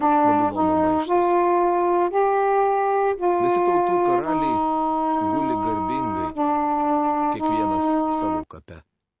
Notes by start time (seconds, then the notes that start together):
0.00 D4
0.53 D#4
1.05 F4
2.10 G4
3.16 F4
4.21 D#4
6.33 D4
7.36 D#4